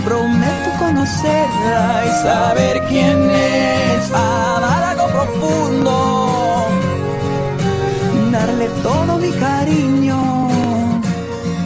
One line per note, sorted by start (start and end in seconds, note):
0.00 1.16 G#5
1.16 1.74 A#5
1.74 2.32 F5
2.33 2.92 D#5
2.92 3.48 D5
3.48 4.06 D#5
4.09 4.67 C5
4.67 4.96 C#5
4.96 5.25 D#5
5.25 6.38 A#4
6.38 6.97 C5
6.97 7.56 G#4
7.59 8.18 G4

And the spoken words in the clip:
Prometo conocerla y saber quién es, dar algo profundo, darle todo mi cariño.